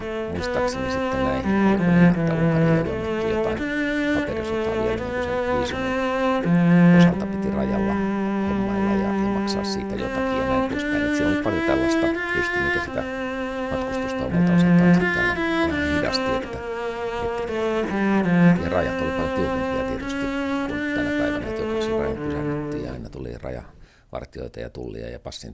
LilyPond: \new Staff \with { instrumentName = "cello" } { \time 4/4 \tempo 4 = 84 a8 b8 c'4 g8 f8 e4 | a4 d'4 a4 b4 | c'4 f4 g2~ | g2 c'4 d'4 |
e'4 f'4 c'2 | f4 f'8 e'8 d'8 c'8 ais4~ | ais8 a8 g8 f8 c'2 | cis'4 d'4 a4 d4 | }